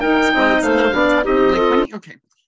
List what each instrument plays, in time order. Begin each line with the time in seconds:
0.00 clarinet D#4 A#4, bassoon D#4, oboe G5
0.33 bassoon C4, clarinet D#5
0.61 bassoon A3, clarinet C5, oboe F5
0.90 bassoon B3, clarinet D4 D5
1.21 bassoon C4, clarinet D#4 G4, oboe D#5
1.54 clarinet F4 A4